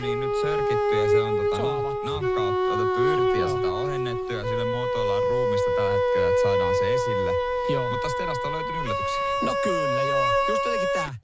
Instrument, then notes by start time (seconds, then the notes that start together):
violin
0.00 G#4
2.20 F#4
4.42 B4
8.85 C#5